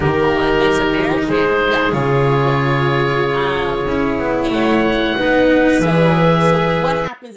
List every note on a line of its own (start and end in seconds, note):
0.00 1.28 D#3
0.00 1.92 D#4
0.00 1.27 G4
0.00 1.27 A#4
1.27 1.92 G#3
1.27 4.49 G#4
1.27 1.92 C5
1.92 3.86 C#3
1.92 3.86 F4
1.92 4.50 C#5
3.86 4.18 C#4
3.86 5.18 E4
4.18 4.49 B3
4.49 5.13 A3
4.49 5.17 C#5
4.49 5.81 F#5
5.17 5.80 B3
5.17 5.82 D#4
5.17 7.08 B4
5.80 7.08 E3
5.80 7.08 G#4
5.80 7.08 E5